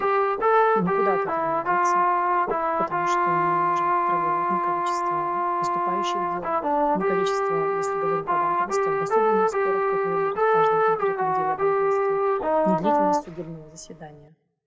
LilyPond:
\new Staff \with { instrumentName = "trombone" } { \time 4/4 \tempo 4 = 145 g'4 a'4 g'4 e'4 | f'2 e'4 f'4~ | f'1~ | f'2.~ f'8 e'8 |
d'4 g'2. | f'4 g'4 a'4 g'4~ | g'4 a'4. g'8 fis'4 | g'2 dis'4 d'4 | }